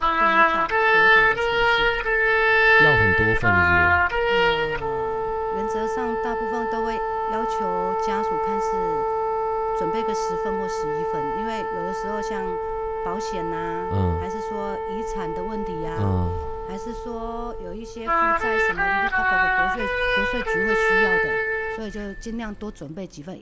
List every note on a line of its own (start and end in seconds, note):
0.01 0.69 E4
0.69 1.35 A4
1.35 2.03 A#4
2.04 3.41 A4
3.42 4.10 F4
4.10 4.78 A#4
4.80 18.05 A4
18.05 18.39 E4
18.39 18.73 A4
18.76 19.10 G4
19.10 19.77 F#4
19.77 20.45 B4
20.45 21.82 A4